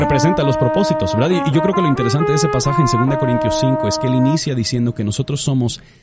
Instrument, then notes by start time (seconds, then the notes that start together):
trombone
0.00 D4
0.40 D#4
1.30 C#4
1.53 D#4
1.72 F4
1.95 G4
2.18 G#4
2.64 F4
3.07 D#4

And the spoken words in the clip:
representa los propósitos, ¿verdad? Y, yo creo que lo interesante de ese pasaje en 2 Corintios 5 es que él inicia diciendo que nosotros somos